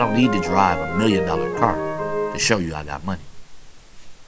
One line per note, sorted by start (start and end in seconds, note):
0.00 0.20 C4
0.00 0.22 D#4
0.00 0.65 G#4
0.00 0.22 G5
0.20 0.42 C#4
0.20 0.45 F4
0.20 1.09 F5
0.42 0.64 C4
0.42 0.65 D#4
0.65 0.87 A#3
0.65 0.87 C#4
0.65 0.87 C#5
0.88 1.07 G#3
0.88 1.07 C4
0.88 1.10 C5
1.07 1.29 G3
1.07 1.50 A#3
1.07 1.29 A#4
1.07 1.31 D#5
1.29 1.54 F3
1.29 1.73 G#4
1.29 1.53 C#5
1.53 1.98 D#3
1.53 2.42 D#4
1.53 1.75 C5
1.73 1.94 G4
1.73 1.98 C#5
1.98 2.42 G#3
1.98 2.41 G#4
1.98 2.41 C5